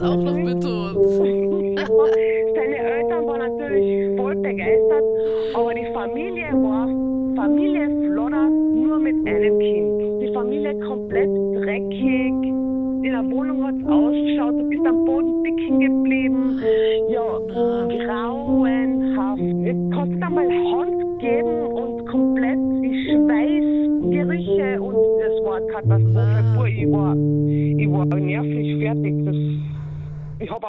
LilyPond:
\new Staff \with { instrumentName = "tuba" } { \time 4/4 \tempo 4 = 65 f4 g4 a4 ais4 | g4 a4 ais4 c'4 | d'4 dis'4 gis2 | g4 c'2 d'4 |
e'4 c'4 a4 ais4 | c'4 f4 f'4 ais4 | c'4 d'4 f8 g8 a4 | a,4 d2. | }